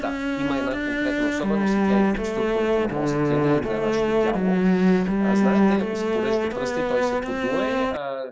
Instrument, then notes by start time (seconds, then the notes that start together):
cello
0.00 C#4
0.72 D4
1.42 G3
2.17 A3
2.90 D3
3.63 A3
4.34 F#3
5.07 G3
5.80 A3
6.51 B3
7.23 C4